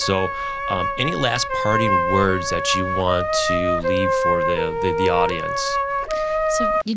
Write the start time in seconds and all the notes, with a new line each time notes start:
0.00 C#5
1.49 C5
2.26 C#5
3.06 D#5
3.83 C5
4.56 A#4
5.29 C#5
6.07 D#5